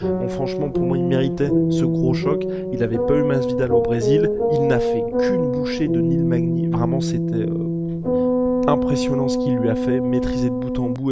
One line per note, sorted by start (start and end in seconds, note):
0.01 0.73 F#3
0.73 1.46 F3
1.47 2.20 E3
2.20 2.93 F#3
2.93 3.66 B3
3.69 4.00 A#3
4.00 4.37 G#3
4.39 5.12 A#3
5.12 5.84 B3
5.84 8.04 E3
8.05 10.96 B3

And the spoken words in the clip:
Donc franchement, pour moi, il méritait ce gros choc. Il n'avait pas eu Masvidal au Brésil. Il n'a fait qu'une bouchée de Neil Magny. Vraiment, c'était euh, impressionnant ce qu'il lui a fait, maîtrisé de bout en bout.